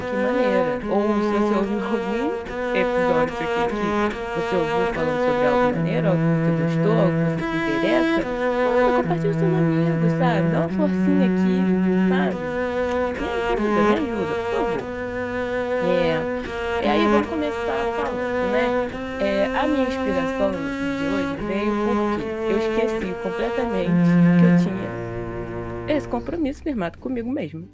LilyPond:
\new Staff \with { instrumentName = "cello" } { \time 4/4 \tempo 4 = 73 b4 gis4 ais4 b4 | ais8 gis8 ais4 b4 e4~ | e4 e'4 b4 e4~ | e4 fis2 b4 |
ais8 gis8 ais4 b2 | ais8 gis8 ais4 b4 c'4~ | c'4 cis'4 gis4 a4 | ais4 f4 ais,2 | }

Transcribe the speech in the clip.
aqui maneira. Ou se você ouviu algum episódio aqui que você ouviu falando sobre algo maneiro, algo que você gostou, algo que você se interessa, manda, compartilha com seus amigos, sabe? Dá uma forcinha aqui, sabe? Me ajuda, me ajuda, por favor. É, e aí vamos começar falando, né? É, a minha inspiração de hoje veio porque eu esqueci completamente que eu tinha esse compromisso firmado comigo mesmo.